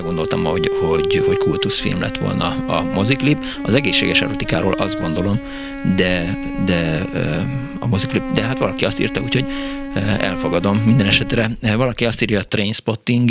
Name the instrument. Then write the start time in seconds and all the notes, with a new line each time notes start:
viola
0.00 G4
1.77 C4
3.55 C#4
4.43 D#4
5.32 C#4
7.93 C4
8.85 C#4
10.15 C4
10.59 C#4